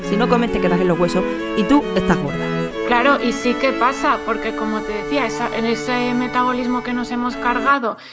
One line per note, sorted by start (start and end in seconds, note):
0.00 0.46 F3
0.00 0.91 C#4
0.00 0.46 G#4
0.00 0.23 C#5
0.24 0.45 B4
0.45 0.92 F#3
0.45 0.93 F#4
0.45 0.90 A4
0.91 1.37 G#3
0.91 1.36 B3
0.91 1.81 E4
0.91 1.37 B4
1.36 2.27 A3
1.36 1.83 A3
1.36 1.80 C#5
1.80 2.28 F#3
1.80 2.26 F#4
1.80 2.26 D#5
2.27 2.71 E3
2.27 2.72 B3
2.27 2.73 G#4
2.27 2.70 E5
2.70 3.39 A3
2.70 2.96 A3
2.70 3.19 E4
2.70 2.93 C#5
2.95 3.19 B3
2.95 3.18 D5
3.18 3.42 C#4
3.18 7.50 A4
3.18 4.09 E5
3.42 3.63 B3
3.42 3.64 D4
3.63 3.86 C#4
3.63 3.88 E4
3.88 4.11 A3
3.88 4.11 C#4
4.10 7.26 D4
4.10 5.00 D4
4.10 7.28 F#5
5.00 7.27 D3
7.26 7.72 A3
7.26 7.72 C#4
7.26 7.72 E5
7.50 7.72 G4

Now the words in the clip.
Si no comes te quedas en los huesos y tú estás gorda. Claro, y sí que pasa, porque como te decía, esa- ese metabolismo que nos hemos cargado